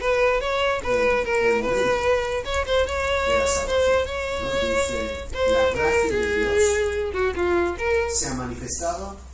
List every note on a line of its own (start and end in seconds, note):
0.00 0.40 B4
0.40 0.81 C#5
0.83 1.24 B4
1.24 1.62 A#4
1.62 2.43 B4
2.45 2.65 C#5
2.66 2.86 C5
2.86 3.67 C#5
3.67 4.06 C5
4.06 5.28 C#5
5.33 5.74 C5
5.74 6.10 A#4
6.10 7.12 G#4
7.13 7.33 F#4
7.35 7.76 F4
7.78 8.19 A#4